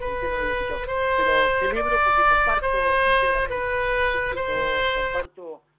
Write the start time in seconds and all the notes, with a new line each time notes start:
0.00 B4
0.87 C5
1.75 D5
2.61 C5
3.49 B4
4.35 C5